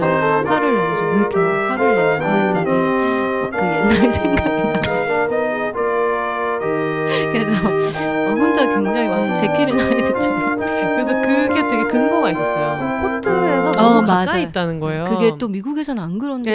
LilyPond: <<
  \new Staff \with { instrumentName = "trumpet" } { \time 4/4 \tempo 4 = 136 c''4 d''2 e''4 | f''4 g''8. f''16 dis''2 | f''4 g''2 f''4 | dis''4 d''2 dis''4~ |
dis''2 g''4 gis''4 | g''2 dis''4 f''4 | g''4 gis''4 f''4 g''4~ | g''2 f''2 | }
  \new Staff \with { instrumentName = "horn" } { \time 4/4 g'8 a'8 ais'2. | c''4 g'2. | ais'4. gis'8 ais'4 b'8 ais'8~ | ais'8 gis'8 ais'2.~ |
ais'4 g'4 ais'2~ | ais'8 c''8 d''4 c''4. ais'8~ | ais'4 c''4~ c''16 ais'4.~ ais'16 | d''4 c''8 ais'8 a'2 | }
  \new Staff \with { instrumentName = "trombone" } { \time 4/4 dis'4 f'2 g'4 | f'8 dis'8 d'4 c'2 | d'4 dis'2~ dis'8 d'8 | dis'4 f'2 g'4~ |
g'2 dis'4 f'4 | dis'4 d'4 g'4 f'4 | dis'2 f'4 dis'4 | f'4 e'4 c'2 | }
  \new Staff \with { instrumentName = "tuba" } { \time 4/4 c'4 ais4 gis4 g4 | a4 b4 c'2 | ais8 gis8 g8 f8 dis4 gis8 ais8 | b4 ais2 dis4~ |
dis2 dis'4 d'4 | dis'4 b4 c'4 d'4 | dis'8 d'8 c'4 d'4 dis'4 | ais4 c'4 f2 | }
>>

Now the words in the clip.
막 화를 나고 그래서 왜 이렇게 막 화를 내냐 음. 했더니 음. 막그 옛날 생각이 나가지고 그래서 어, 혼자 굉장히 막 음. 제킬인 하이드처럼. 그래서 그게 되게 근거가 있었어요. 코트에서 너무 어, 가까이 맞아요. 있다는 거예요. 그게 또 미국에서는 안 그런데요.